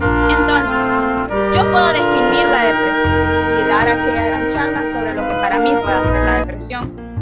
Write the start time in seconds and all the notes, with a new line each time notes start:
0.00 A#3 D4 F4 A#4
0.62 A3 C4 C5
1.28 G3 G4 A#4 D5
1.61 D#5
1.91 D3 F4 F5
2.57 D#3 D#4 G5
5.16 G#3 B4 F5
5.48 A#3 D4 A#4
5.81 B3 D#4 D#5
6.12 G#4